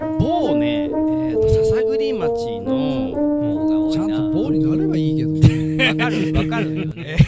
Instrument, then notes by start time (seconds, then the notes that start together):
tuba
0.00 D#4
0.44 D4
0.92 D#4
1.32 A3
2.20 A#3
2.65 C4
3.13 D4
3.54 D#4
4.45 D#3